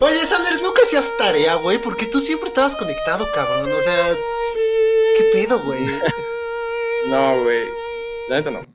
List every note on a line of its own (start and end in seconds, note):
0.01 2.70 A#4
2.70 3.15 D#5
3.19 3.64 D5
3.64 4.10 C5
4.11 4.55 A#4
4.55 5.45 A4
5.45 8.63 A#4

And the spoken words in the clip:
Oye, Sanders, nunca hacías tarea, güey, porque tú siempre estabas conectado, cabrón. O sea, ¿qué pedo, güey? No, güey. La neta no.